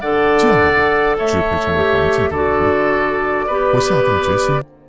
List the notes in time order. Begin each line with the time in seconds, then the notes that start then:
0.00 D3 A4 D5 F#5
1.18 A3 C#5 E5
1.75 G4
2.30 D3 F#4 A4 D5
3.46 B3 G4 B4